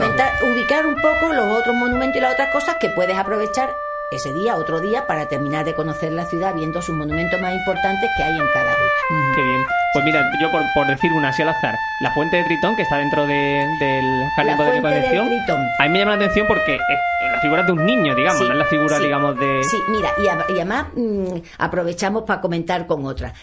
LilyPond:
\new Staff \with { instrumentName = "trumpet" } { \time 4/4 \tempo 4 = 93 d''4. e''8 fis''4 e''4~ | e''4 d''2.~ | d''2. e''8 fis''8 | g''4 d''4 c''4 f''4 |
g''4 a''2.~ | a''2. g''4 | f''4 dis''4 f''4. dis''8 | d''2 cis''4 d''4 | }